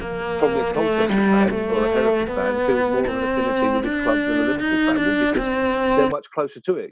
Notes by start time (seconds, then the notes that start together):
0.00 A#3
0.74 A3
1.09 G3
1.50 A3
2.27 B3
3.07 C4
3.83 D4
4.59 D#4
4.96 D4
5.37 C4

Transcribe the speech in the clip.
probably a Colchester fan or a Hereford fan feels more of an affinity with his club than a Liverpool fan will because they're much closer to it.